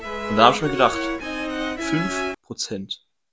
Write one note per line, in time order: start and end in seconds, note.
0.00 0.61 G#3
0.00 0.62 G#4
0.00 0.61 B4
0.00 0.58 E5
0.60 1.19 A#3
0.60 0.91 F#4
0.60 1.20 C#5
0.60 1.18 F#5
0.92 1.20 E4
1.19 1.78 C4
1.19 1.76 D#4
1.19 1.76 D#5
1.19 1.48 G#5
1.49 1.78 F#5
1.76 2.34 C#4
1.76 2.05 E4
1.76 2.34 E5
1.76 2.34 G#5
2.06 2.34 F#4